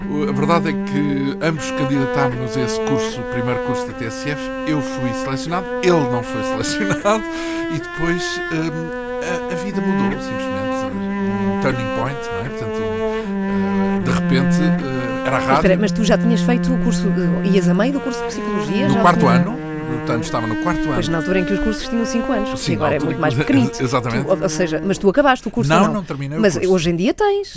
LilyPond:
\new Staff \with { instrumentName = "cello" } { \time 4/4 \tempo 4 = 77 g2 c'8 b8 a4 | b4 c'2 b4 | c'8 d'8 e'4 f'4 b4~ | b8 g8 c'4 g4 c'8 ais8 |
a4 g4 f4 c'4 | f2. ais8 gis8 | g8 f8 dis4 dis'4 d'4 | c'4 ais2 dis4 | }